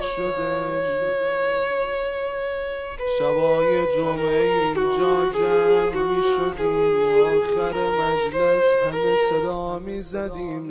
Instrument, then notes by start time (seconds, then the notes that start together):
violin
0.00 C#5
2.98 B4
4.16 A#4
4.76 F#4
5.33 G#4
5.94 F#4
6.57 G#4
7.72 A#4
8.32 C5
8.91 A#4